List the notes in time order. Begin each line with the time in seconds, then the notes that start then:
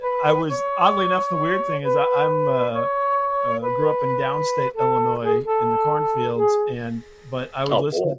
0.00 B4
0.47 C#5
1.82 B4
2.71 C#5
3.60 B4
4.73 A4
5.21 G#4
5.44 A4
6.33 G#4